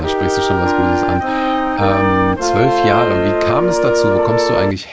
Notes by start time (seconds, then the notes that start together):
0.00 D#4 G4 A#4 G5
0.61 D4 F4
1.19 C4 D#4 D#5
1.78 A#3 D5
2.36 A3 F4 C5 F5
2.98 D#5
3.54 A#3 A#4 D5
4.16 A4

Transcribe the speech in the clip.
da sprichst du schon was Gutes an. Ähm, zwölf Jahre, wie kam es dazu? Wo kommst du eigentlich